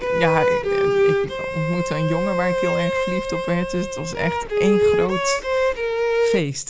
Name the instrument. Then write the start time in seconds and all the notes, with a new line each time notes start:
violin
0.00 B4
0.63 G4
1.28 C5
4.13 A#4
4.49 G#4
5.09 C#5
5.42 C5
5.75 A#4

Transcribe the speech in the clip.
ja, ik, ik ontmoette een jongen waar ik heel erg verliefd op werd. Dus het was echt één groot feest,